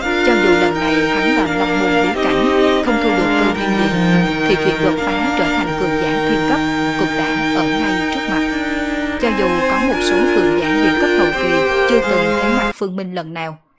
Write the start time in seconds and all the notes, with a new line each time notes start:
0.00 D4 F4 A#4 F5
0.73 D#4 G5
1.44 A#3 D4 F5
2.13 C4 D#4 G4 D#5
2.84 A#3 D4 A#4 F5
3.19 G#3
3.54 G3 D#4 G5
3.90 F3
4.27 D#3
4.97 A#3 D4 F5
5.66 D#3 D#4 G5
7.79 D#4
8.50 D4
9.20 C4 C5 G#5
9.89 D4 F4 A#4
10.60 D#4 G5
10.96 D4 F4
11.31 C4 G4 C5
11.66 A#3
12.02 G#3 G#4 F5